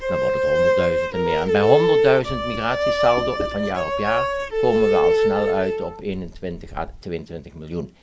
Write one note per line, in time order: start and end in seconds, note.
0.00 1.11 C5
1.11 1.47 A#4
1.47 2.22 A4
2.24 3.74 D5
3.75 4.49 C#5
4.49 5.99 A4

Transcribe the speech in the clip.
Dan wordt het 100.000 en meer. En bij 100.000 migratiesaldo van jaar op jaar komen we al snel uit op 21 à 22 miljoen.